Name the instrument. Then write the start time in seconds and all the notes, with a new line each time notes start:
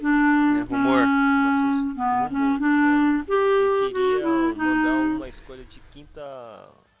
clarinet
0.00 D4
0.70 C#4
1.95 B3
2.30 C#4
2.58 D4
3.27 G4
3.91 F#4
4.21 E4
4.55 D#4